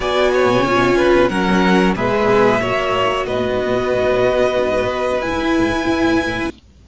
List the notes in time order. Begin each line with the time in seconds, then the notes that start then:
0.00 B3 F#4 D5 G#5
0.33 C#5
0.64 C#4 F4
0.97 B4
1.28 F#3 C#4 A#4 F#5
1.95 G#3 G#4 B4 E5
2.60 A#3 F#4 C#5
3.25 B3 B4 D#5
5.20 E4 G#5